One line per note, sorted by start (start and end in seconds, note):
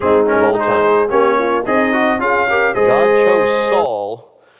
0.00 1.10 G#3
0.00 0.26 C4
0.00 0.54 D#4
0.00 0.26 G#4
0.26 0.53 C#4
0.26 0.56 A#4
0.53 1.08 D#4
0.53 1.09 G#4
0.59 1.09 C5
1.08 1.65 A#3
1.08 1.63 C#4
1.08 1.36 G4
1.08 1.64 C#5
1.38 1.65 F4
1.65 2.19 C4
1.65 2.20 D#4
1.65 1.92 G#4
1.65 2.20 D#5
1.92 2.19 F#4
2.19 2.74 C#4
2.19 2.47 F4
2.19 2.48 G#4
2.19 2.74 F5
2.49 2.75 G4
2.49 2.74 A#4
2.74 3.85 G#3
2.74 3.85 G#4
2.74 3.84 C5
2.74 3.84 D#5